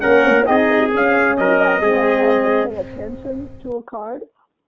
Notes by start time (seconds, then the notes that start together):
0.00 A#3 C#4 A#4 F#5
0.46 C4 D#4 G#4 D#5
0.94 C#4 F5
1.37 F#3 A#4 D#5
1.80 G#3 C4 G#4